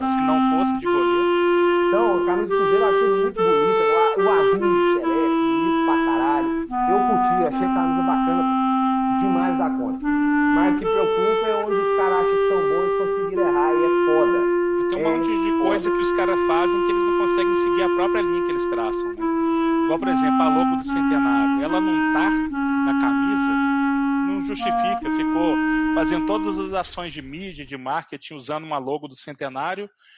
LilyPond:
\new Staff \with { instrumentName = "clarinet" } { \time 4/4 \tempo 4 = 72 c'4 f'2 g'4 | a'4 g'8 f'8 e'2 | b4 c'2. | d'4 a'4 g'2 |
f'2 e'4 f'4~ | f'2. e'4 | c'4 cis'4 dis'4 cis'4~ | cis'4. ais8 dis'2 | }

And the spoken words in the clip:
se não fosse de goleiro. Então, a camisa do Cruzeiro eu achei muito bonita. O azul celeste, bonito pra caralho. Eu curti, achei a camisa bacana demais da conta. Mas o que preocupa é onde os caras acham que são bons conseguir errar e é foda. Tem um é monte de coisa foda. que os caras fazem que eles não conseguem seguir a própria linha que eles traçam, né? Igual, por exemplo, a logo do centenário. Ela não tá na camisa, não justifica. Ficou fazendo todas as ações de mídia, de marketing, usando uma logo do centenário